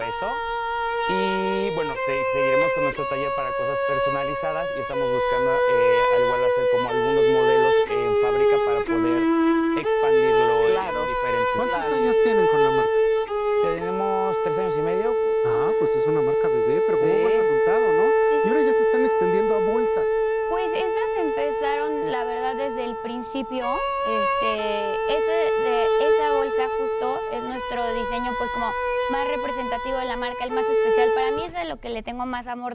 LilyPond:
\new Staff \with { instrumentName = "violin" } { \time 4/4 \tempo 4 = 61 ais'2 c''4 cis''4~ | cis''4 b'2 a'4 | gis'4 e'4 a'4 b'4 | a'4. gis'8 a'2~ |
a'1~ | a'1 | cis''4 a'2. | b'2. a'4 | }